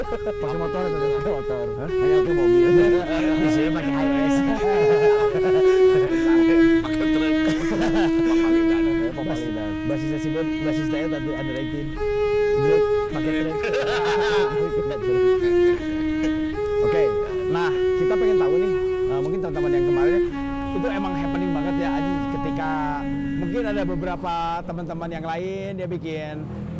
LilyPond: \new Staff \with { instrumentName = "viola" } { \time 4/4 \tempo 4 = 79 gis'2~ gis'8 fis'8 f'4 | dis'4 cis'4 gis'4 fis'4 | e'4 dis'4 e'2 | dis'2.~ dis'8. gis'16~ |
gis'4~ gis'16 dis'8 gis'2 fis'16~ | fis'16 f'8 dis'4 gis'4 fis'4~ fis'16~ | fis'4.~ fis'16 f'4 cis'4~ cis'16~ | cis'1 | }